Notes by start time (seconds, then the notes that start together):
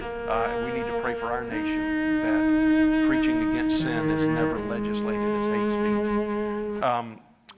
0.00 A#3
1.51 D#4
3.79 D#3
4.55 G#3